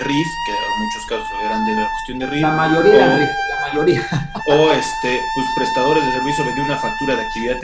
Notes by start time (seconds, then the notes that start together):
0.00 A#5
1.11 A5
2.20 G5
4.38 A5